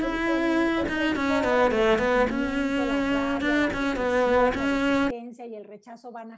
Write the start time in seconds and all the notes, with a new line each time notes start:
0.00 E4
0.88 D#4
1.15 C#4
1.43 B3
1.71 A3
1.98 B3
2.29 C#4
3.41 D4
3.73 C#4
3.96 B3
4.54 C#4